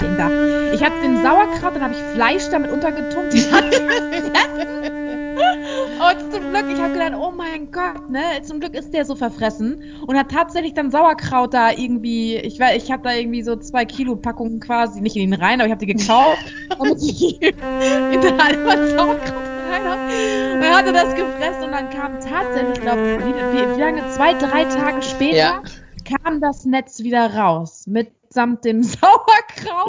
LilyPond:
\new Staff \with { instrumentName = "cello" } { \time 4/4 \tempo 4 = 75 d'4 e'4 d'2~ | d'1 | cis'4 d'2.~ | d'1~ |
d'1~ | d'2 c'4 d'4 | c'1 | b8 a8 b4 c'2 | }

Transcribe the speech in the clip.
den da. Ich hab den Sauerkraut, dann habe ich Fleisch damit untergetunkt. Hat Und zum Glück, ich habe gedacht, oh mein Gott, ne? Zum Glück ist der so verfressen und hat tatsächlich dann Sauerkraut da irgendwie. Ich weiß, ich habe da irgendwie so zwei Kilo Packungen quasi nicht in ihn rein, aber ich habe die gekauft, damit ich in der immer Sauerkraut rein. Und er hatte das gefressen und dann kam tatsächlich, glaube wie, wie, wie lange? Zwei, drei Tage später. Ja kam das Netz wieder raus mitsamt dem Sauerkraut.